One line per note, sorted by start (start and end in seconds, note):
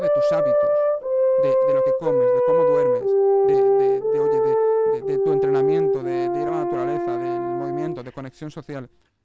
0.00 1.00 D5
1.01 2.01 C5
2.01 3.00 B4
3.00 4.00 G4
4.00 5.00 A4
5.01 6.00 G4
6.00 8.00 F4